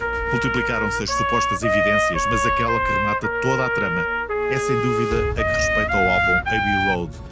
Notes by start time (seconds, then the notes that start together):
0.00 A#4
1.07 C#5
1.62 D#5
2.14 C#5
2.67 C5
3.22 A#4
4.29 G#4
5.37 D#5
5.88 F5
6.45 G5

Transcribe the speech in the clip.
multiplicaram-se as supostas evidências, mas aquela que remata toda a trama é sem dúvida a que respeita ao álbum Abbey Road,